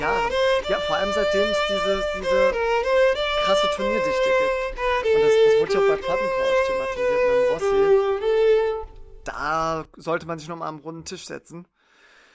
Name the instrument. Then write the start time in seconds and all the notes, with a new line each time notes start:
violin
0.00 A#4
0.30 C5
0.63 D5
2.22 C5
2.52 A#4
2.83 C5
3.15 D5
3.77 C5
4.76 B4
5.03 A4
5.67 G4
6.01 C5
6.96 B4
7.59 G4
8.20 A4